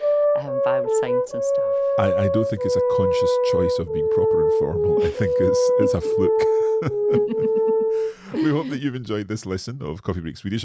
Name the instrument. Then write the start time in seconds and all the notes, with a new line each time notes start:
horn
0.00 D5
0.44 C#5
0.84 A4
1.05 B4
1.29 C#5
2.56 B4
3.86 A4
4.70 G#4
5.14 B4
5.99 A4
6.86 G#4
7.29 A4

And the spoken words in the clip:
um, vowel signs and stuff. I, I don't think it's a conscious choice of being proper and formal. I think it's it's a fluke. we hope that you've enjoyed this lesson of Coffee Break Swedish.